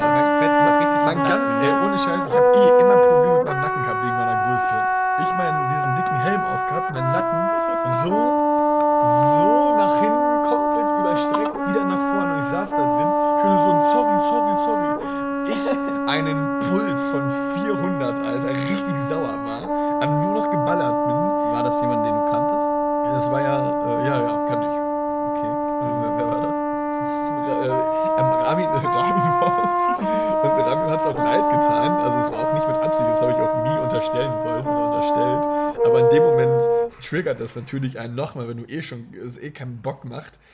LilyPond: \new Staff \with { instrumentName = "trombone" } { \time 4/4 \tempo 4 = 52 d'4 cis'4 b4 fis'4~ | fis'2 e'4 d'4~ | d'2 cis'4 d'4~ | d'4 cis'2.~ |
cis'4 d'2.~ | d'1 | dis'4 f'4 dis'4 d'4 | dis'2 d'4 ais4 | }